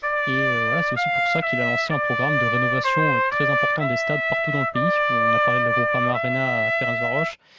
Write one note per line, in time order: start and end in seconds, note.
0.02 0.96 D5
0.96 1.42 F5
1.42 1.89 E5
1.89 2.83 D5
2.83 3.31 C5
3.31 3.78 D5
3.79 4.74 E5
4.74 6.14 D5
6.14 7.32 E5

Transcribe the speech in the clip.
Et voilà, c'est aussi pour ça qu'il a lancé un programme de rénovation très important des stades partout dans le pays. On a parlé de la Groupama Arena à Ferencvaros.